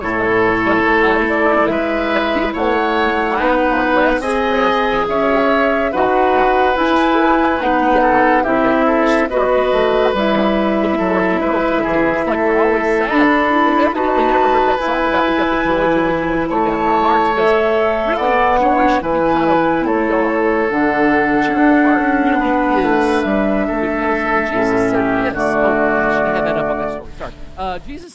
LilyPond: <<
  \new Staff \with { instrumentName = "flute" } { \time 4/4 \tempo 4 = 71 cis''4. d''8 e''4 fis''4~ | fis''4 gis''4 e''4 fis''4 | gis''4 fis''4 e''4 dis''4 | e''2.~ e''8 b''8~ |
b''8 a''4 gis''2 a''8~ | a''8 e''4 fis''4 gis''4 cis''8~ | cis''8 fis''2. e''8~ | e''2 d''2 | }
  \new Staff \with { instrumentName = "oboe" } { \time 4/4 a'2 b'4 cis''4 | b'4 dis''4 cis''4 b'4~ | b'4. a'8 g'8 a'8 b'4~ | b'4 a'8 b'8 gis'8 a'4.~ |
a'8 b'2. cis''8~ | cis''4. d''8 cis''8 b'4 a'8~ | a'2~ a'8 b'4. | a'4. g'8 fis'2 | }
  \new Staff \with { instrumentName = "clarinet" } { \time 4/4 e'1 | dis'4 gis'2 fis'4 | e'4 dis'4 e'4 fis'4 | e'2.~ e'8 d'8 |
e'8 fis'4 e'2~ e'8~ | e'8 a'4. d'8 e'4.~ | e'8 d'2.~ d'8~ | d'4 cis'4 a2 | }
  \new Staff \with { instrumentName = "bassoon" } { \time 4/4 a,4 a4 gis4 a4 | b4 c'4 cis'4 dis'4 | e'4 b4 c'4 b8 a8 | g4 fis8 gis8 e8 a4 d'8~ |
d'8 dis'4 e'4 e4 a8~ | a4. b4 e4 a8~ | a8 d4 d'8 cis'8 b8 a8 g8 | a4 a,4 d2 | }
>>